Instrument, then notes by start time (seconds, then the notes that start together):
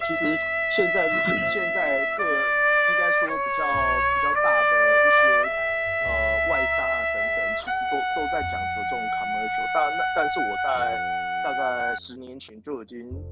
trumpet
0.00 E5
2.18 D5
3.28 C#5
4.35 D5
5.43 E5
7.66 F#5